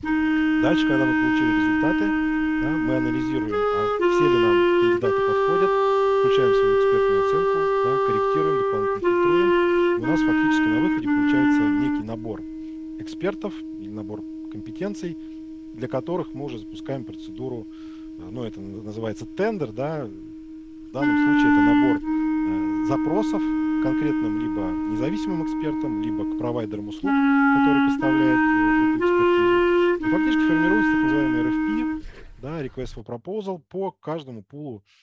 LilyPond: \new Staff \with { instrumentName = "clarinet" } { \time 4/4 \tempo 4 = 60 dis'2.~ dis'8 gis'8 | f'4 g'2.~ | g'4 f'4 dis'4 d'4 | dis'1~ |
dis'1~ | dis'4 d'4 dis'2~ | dis'2. cis'4 | dis'4 f'4 dis'2 | }